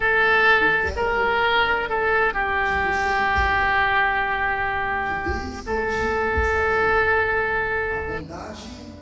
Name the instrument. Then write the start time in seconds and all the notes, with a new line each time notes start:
oboe
0.00 A4
0.95 A#4
1.89 A4
2.33 G4
5.66 A4